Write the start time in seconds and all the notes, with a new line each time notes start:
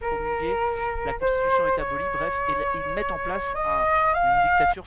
0.01 A#4
1.20 C5
1.78 C#5
3.54 D#5
4.14 F5